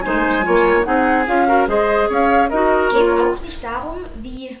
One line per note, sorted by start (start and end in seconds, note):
0.00 0.46 G#3
0.00 0.42 D#4
0.00 0.45 C5
0.00 0.83 G#5
0.42 0.86 A#3
0.42 0.83 F4
0.42 0.86 C#5
0.83 1.27 C4
0.83 1.24 D#4
0.83 1.47 G#4
0.83 1.25 F#5
1.27 1.67 C#4
1.27 1.47 F4
1.27 1.68 F5
1.47 1.67 F#4
1.47 1.68 A#4
1.67 2.08 G#3
1.67 2.49 G#4
1.67 2.09 C5
1.67 2.10 D#5
2.09 2.51 C#4
2.09 2.49 C#5
2.09 2.49 F5
2.49 2.92 D#4
2.49 2.94 F#4
2.49 3.32 A#4
2.49 2.90 D#5
2.92 3.34 A#3
2.92 3.37 F4
2.92 3.34 C#5